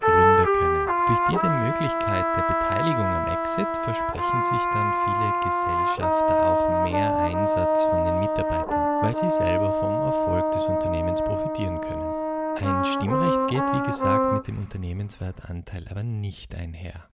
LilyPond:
\new Staff \with { instrumentName = "trombone" } { \time 4/4 \tempo 4 = 133 a'4 g'4 f'4 e'4~ | e'1~ | e'4~ e'16 f'2~ f'8.~ | f'4~ f'16 dis'2 d'8.~ |
d'16 dis'2. d'8.~ | d'16 dis'2.~ dis'8.~ | dis'1 | cis'4 c'4 cis'4 c'4 | }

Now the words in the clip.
Gründer können. Durch diese Möglichkeit der Beteiligung am Exit versprechen sich dann viele Gesellschafter auch mehr Einsatz von den Mitarbeitern, weil sie selber vom Erfolg des Unternehmens profitieren können. Ein Stimmrecht geht, wie gesagt, mit dem Unternehmenswertanteil aber nicht einher.